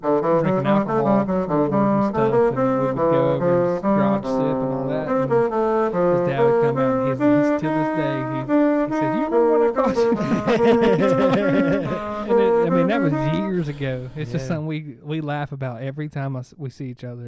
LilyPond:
\new Staff \with { instrumentName = "bassoon" } { \time 4/4 \tempo 4 = 142 d8 e8 fis8 g8 a8 g8 fis8 d8 | g4 a8 ais8 c'4 e4 | f4 g4 c2 | c'8 ais8 a4 f4 ais4 |
c'4 d'4 dis'2 | d'4 dis'4 ais4 c'8 ais8 | gis4 ais4 c'4 cis'4 | gis4 ais4 c'8 cis'8 dis'4 | }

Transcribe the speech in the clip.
drinking alcohol more and stuff and we would go over and just garage sip and all that and his dad would come out and he's he's till this day he's he says, "You remember when I called you?" and it, I mean, that was years ago. It's just something we we laugh about every time I we see each other.